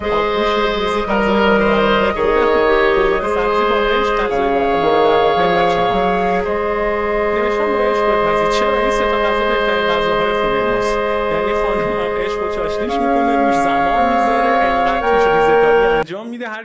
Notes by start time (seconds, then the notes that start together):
0.00 G#3 G#4 C5 D#5
1.06 G3 A#4
1.59 C5
2.14 D#3 G#4 C#5
2.66 G4
3.20 G#3 G#4 C5
4.29 C#3 C#5 F5
4.81 D#3
5.35 F3
5.92 F#3
6.44 G#3 C5 D#5
12.85 C#4 C#5 F5
13.94 C4
15.00 A#3 A#4 G5